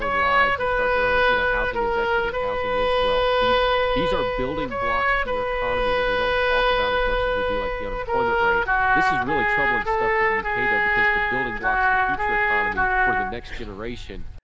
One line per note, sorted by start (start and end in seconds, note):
0.00 0.58 C#5
0.58 1.74 B4
1.74 2.32 A#4
2.32 4.68 B4
4.70 5.26 C#5
5.26 8.05 B4
8.07 8.66 A#4
8.66 9.25 F#4
9.27 9.85 G#4
9.85 10.43 A4
10.43 11.61 G#4
11.61 12.17 F#4
12.17 12.75 G#4
12.75 13.34 F#4